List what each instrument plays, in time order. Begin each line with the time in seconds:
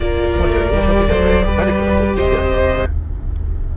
0.00 cello A#3, viola F4, violin A#4 D5
0.36 cello A3
0.72 cello G3, viola G4
1.09 cello F#3, viola A4, violin C5
1.44 cello G3, viola G4, violin B4
2.15 cello C3, violin C5 D#5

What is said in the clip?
で当時は養殖じゃないから誰かが取ってきたやつなんですね。